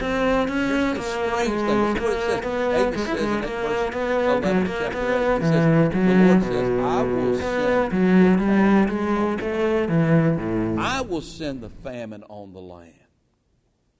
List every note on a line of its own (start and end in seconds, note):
0.00 0.48 C4
0.48 0.96 C#4
0.96 1.45 A#3
1.45 1.95 G#3
1.98 2.43 A#3
2.43 2.92 B3
2.95 3.05 G#3
3.05 3.18 E4
3.18 3.43 G#3
3.43 3.92 A#3
3.92 4.42 B3
4.44 4.66 F#3
4.66 4.90 A#3
4.93 5.40 B3
5.40 5.90 E3
5.93 6.41 F#3
6.41 7.40 B2
7.40 7.90 B3
7.91 8.38 F#3
8.38 8.88 G3
8.88 9.38 G#3
9.41 9.88 A3
9.88 10.37 E3
10.37 10.86 A2